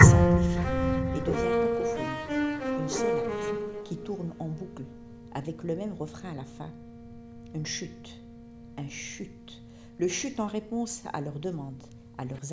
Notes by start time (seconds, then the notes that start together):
0.01 F3
0.63 C4
1.33 A#3
1.96 D#4
2.28 D4
2.59 C4
2.96 A#3
3.28 G#3
3.92 A#3